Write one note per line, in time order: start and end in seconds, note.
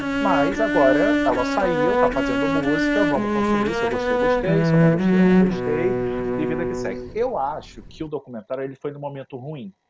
0.00 0.52 C#4
0.55 1.33 D4
1.35 1.60 C#4
1.60 2.12 B3
2.12 2.63 C#4
2.63 3.14 D4
3.14 3.66 G#3
3.66 3.91 A#3
3.91 4.43 B3
4.46 4.98 E3
4.98 5.49 F#3
5.49 7.06 B2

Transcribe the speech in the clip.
mas agora ela saiu, tá fazendo música, vamos consumir. Se eu gostei, eu gostei. Se eu não gostei, eu não gostei. E vida que segue. Eu acho que o documentário ele foi no momento ruim.